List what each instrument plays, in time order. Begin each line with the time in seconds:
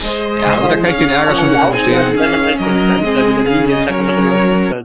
0.00 cello G#3, viola G#4, violin C5 D#5
0.83 cello C#4, violin C#5 F5
1.28 cello A#3, viola C#4, violin F#5
1.70 cello C4, viola D#4, violin G#4 G#5
1.92 violin F#5
2.15 cello C#4, viola C#4, violin F5
2.57 cello F#3, violin A#4 D#5
3.00 cello G#3, viola C4, violin G#4
3.45 cello C#3, viola C#4, violin F5
3.69 violin D#5
3.87 cello F#3, violin A#4 C#5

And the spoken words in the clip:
ja, also da kann ich den Ärger schon ein bisschen verstehen. Lassen, wenn man halt konstant bleibt mit der Linie, sagt man doch immer im Fußball